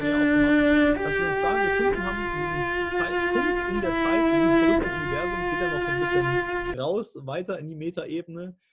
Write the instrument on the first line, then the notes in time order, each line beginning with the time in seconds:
cello
0.00 D4
0.95 G4
1.94 F4
3.83 E4
4.83 F4